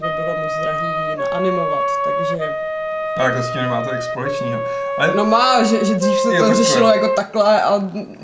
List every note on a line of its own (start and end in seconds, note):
0.00 1.16 D#5
1.16 2.36 C#5
2.38 4.18 D#5
4.22 5.99 C#5
5.99 7.19 C5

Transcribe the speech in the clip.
by bylo moc drahý ji naanimovat, takže... A tak to s tím nemá to tak společného. Ale No má, že, že dřív se to takhle. řešilo jako takhle a